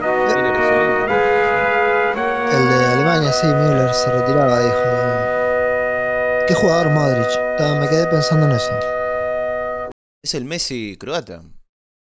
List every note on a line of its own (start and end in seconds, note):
0.00 0.54 B3
0.00 1.07 D#4
0.00 1.08 F#4
0.00 1.07 D#5
0.55 1.09 A#3
1.07 2.15 G#3
1.07 2.14 G#4
1.07 2.15 B4
1.07 2.14 F5
2.14 3.22 A#3
2.14 9.91 F#4
2.14 3.22 C#5
2.14 3.23 F#5
3.22 9.92 B3
3.22 9.91 B4
3.22 9.92 D#5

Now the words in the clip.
Müller es el último, me parece también. El de Alemania, sí, Müller se retiraba, dijo también. ¿Qué jugador Modric? Ta, me quedé pensando en eso. Es el Messi croata.